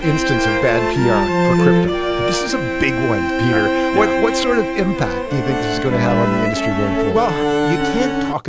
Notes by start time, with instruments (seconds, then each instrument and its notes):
0.00 cello C4, viola E4, violin C5 G5
0.35 cello A#3
0.61 cello A3, viola F4, violin A5
0.94 cello G3, violin A#4
1.26 cello F3, violin C5
1.57 violin A4
1.86 cello A#3, violin D5 G5
2.48 cello C4, viola E4, violin C5
4.95 cello B3
5.25 cello A3, viola D4, violin F#5
5.87 cello G3, violin B4 E5
6.51 cello A3, viola C#4, violin A4
7.14 cello D3, viola D4, violin F#5
7.76 viola C#4